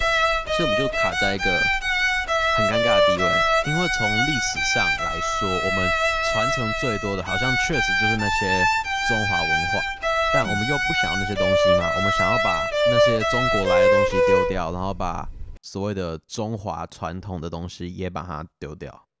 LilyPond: \new Staff \with { instrumentName = "violin" } { \time 4/4 \tempo 4 = 132 e''4 dis''4 e''8 fis''8 g''4 | fis''4 e''4 d''4 e''4 | fis''2 g''4 e''4~ | e''1 |
fis''4 g''4 a''4. g''8~ | g''2 e''4 fis''4~ | fis''4 d''4 e''2 | d''4 e''4 c''4 b'4 | }